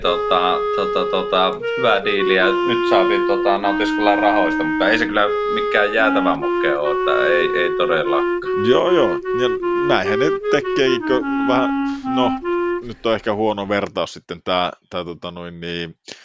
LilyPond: \new Staff \with { instrumentName = "clarinet" } { \time 4/4 \tempo 4 = 150 gis'1 | ais'4 gis'8 fis'8 f'2~ | f'4 dis'2.~ | dis'4 gis'2 cis'4 |
f'4 fis'2. | f'4 fis'4 f'4 fis'4 | f'4 g'4 gis'8 fis'8 f'8 dis'8 | cis'2 c'4 f'4 | }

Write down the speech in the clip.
tota, tota, tota, hyvä diili ja nyt saa tota, nautiskella rahoista, mutta ei se kyllä mikään jäätävä mokke ole, että ei, ei todellakaan. Joo, joo. Ja näinhän ne tekeekin, kun vähän, no, nyt on ehkä huono vertaus sitten tämä, tää, tota noin niin,